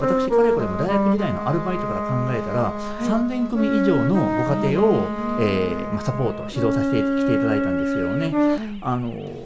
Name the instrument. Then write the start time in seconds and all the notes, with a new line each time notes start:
bassoon
0.00 C4
0.29 A#3
0.57 G#3
0.86 G3
1.17 G#3
3.53 C#4
4.12 D#4
4.74 G#3
6.53 C#4
8.30 D4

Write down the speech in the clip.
私かれこれも大学時代のアルバイトから考えたら、はい、3000組以上のご家庭を、えー、まあ、サポート指導させてきていただいたんですよね、はい、あの